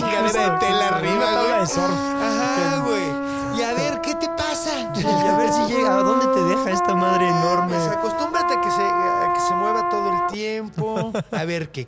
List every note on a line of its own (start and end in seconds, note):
0.00 0.33 E4
0.35 1.02 F#4
1.02 1.69 E4
1.71 3.69 C#4
3.69 5.02 E4
5.03 5.69 D4
5.70 6.69 C4
6.69 7.69 F4
7.69 8.32 E4
8.32 10.32 F4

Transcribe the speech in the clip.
chingadera justo, de tela justo, arriba, una tabla güey. de surf. Ajá, Que- güey. Y a ver, ¿qué te pasa? Y a ver si llega. ¿A dónde te deja esta madre No enorme? mames, acostúmbrate a que, se, a que se mueva todo el tiempo, a ver qué